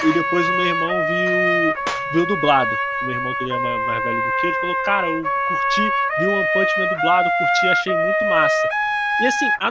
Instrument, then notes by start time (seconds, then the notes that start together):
trumpet
0.00 C#5
0.88 D#5
1.75 C#5
3.50 C5
5.23 C#5
6.09 D#5
6.98 F5
7.87 D#5
8.70 G#5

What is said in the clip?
e depois o meu irmão viu, viu dublado. O meu irmão, que ele é mais, mais velho do que ele, falou: Cara, eu curti, vi o One Punch Man dublado, curti, achei muito massa. E assim, a